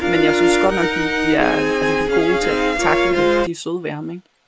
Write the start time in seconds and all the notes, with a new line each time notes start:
0.00 D4 F4 A#4 F5
0.68 D#4 F#5
1.37 C4 G#4 G#5
2.08 C#4 F5
2.41 C4 D#4
2.76 A#3 F4 C#5
3.13 G#3 C5